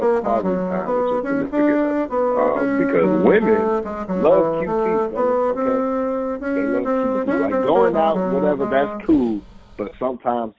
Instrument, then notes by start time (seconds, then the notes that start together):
bassoon
0.00 A#3
0.22 G#3
0.42 F#3
0.85 B3
1.22 C#4
1.51 D4
2.09 B3
2.54 C#4
3.01 F#3
3.39 A3
3.84 G#3
4.07 F#3
4.28 E3
4.65 A3
5.14 B3
5.54 C4
6.40 C#4
6.84 C4
7.27 C#4
7.50 C4
7.74 A#3
7.91 G#3
8.13 F#3
8.59 G#3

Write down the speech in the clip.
of quality time with your significant other. Um, because women love QT, fellas, okay? They love QT. Mhm. Like going out, whatever, that's cool. But sometimes